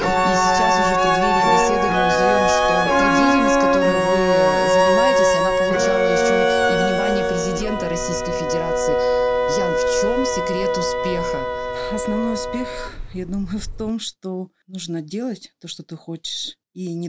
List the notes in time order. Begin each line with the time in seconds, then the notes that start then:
0.00 F#3 F#4 C#5 A5
0.98 G#5
1.21 A5
1.42 A#3
1.69 G#5
1.91 B3 D#5
2.86 C#4 F4 C#5
3.81 F#3 F#4 A#5
5.73 A#3 F#5
7.61 B3 B4 D#5